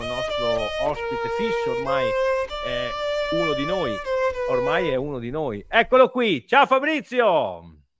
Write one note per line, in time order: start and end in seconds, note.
0.00 0.29 D#5
0.29 0.57 D5
0.57 0.89 D#5
0.94 1.85 A#4
1.85 2.47 C5
2.49 4.04 D5
4.04 4.33 C5
4.33 4.95 B4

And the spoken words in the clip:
il nostro ospite fisso ormai, eh, uno di noi, ormai è uno di noi. Eccolo qui, ciao Fabrizio!